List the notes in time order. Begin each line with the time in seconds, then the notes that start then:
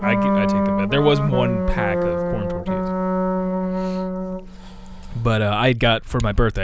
0.00 G3
0.88 G#3
1.30 F#3
1.74 F3
2.66 F#3